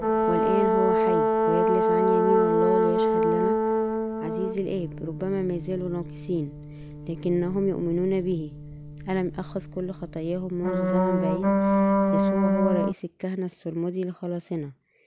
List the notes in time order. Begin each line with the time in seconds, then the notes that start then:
0.00 A3
4.54 D3
10.63 F#3
11.41 G3